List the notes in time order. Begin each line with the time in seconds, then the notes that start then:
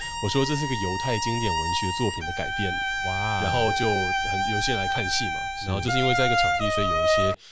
0.00 A#5
2.20 G5
5.87 F5
6.59 D#5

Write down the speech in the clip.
我说这是个犹太经典文学作品的改编。哇！然后就很有些人来看戏嘛，然后这是因为在一个场地，所以有一些